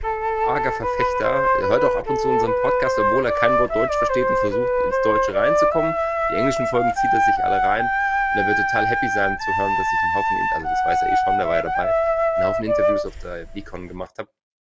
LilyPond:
\new Staff \with { instrumentName = "flute" } { \time 4/4 \tempo 4 = 147 a'2 b'4 c''4 | b'4 a'4 b'4 c''4 | d''4 e''8 d''8 c''4 b'4 | c''4 d''4 e''2~ |
e''8 f''8 g''4 fis''4 g''4~ | g''2. a''4~ | a''2 fis''2 | e''8 fis''16 g''16 e''2 d''4 | }